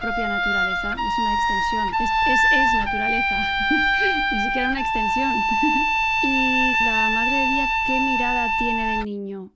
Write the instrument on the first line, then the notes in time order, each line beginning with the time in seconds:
oboe
0.00 F5
0.97 A#5
1.92 A5
2.86 G5
4.76 A5